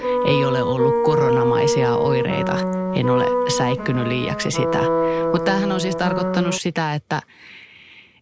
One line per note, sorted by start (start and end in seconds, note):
0.00 0.75 B3
0.76 2.26 A#3
2.26 3.00 F#3
3.00 3.75 B3
3.77 4.52 G#3
4.52 6.02 E3
6.02 6.58 F#3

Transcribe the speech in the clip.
Ei ole ollut koronamaisia oireita. En ole säikkynyt liiaksi sitä. Mutta tämähän on siis tarkoittanut sitä, että